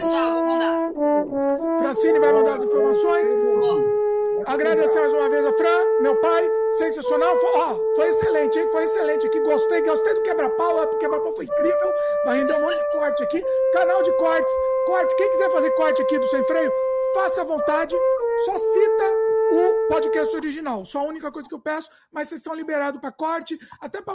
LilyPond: \new Staff \with { instrumentName = "horn" } { \time 4/4 \tempo 4 = 94 e'4. d'8 cis'8 e'8 a'4 | gis'2. a'4~ | a'2. b'4 | a'1~ |
a'2 d''2~ | d''4 c''2.~ | c''2.~ c''8 d''8 | c''8 ais'8 a'2. | }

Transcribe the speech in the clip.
deixar, vou mandar. Francine vai mandar as informações. Agradecer mais uma vez a Fran, meu pai, sensacional. Foi, ó, foi excelente, hein? Foi excelente aqui. Gostei, gostei do quebra-pau. É, o quebra-pau foi incrível. Vai render um monte de corte aqui. Canal de cortes. Corte. Quem quiser fazer corte aqui do Sem Freio, faça à vontade. Só cita o podcast original. Só a única coisa que eu peço, mas vocês estão liberados para corte, até para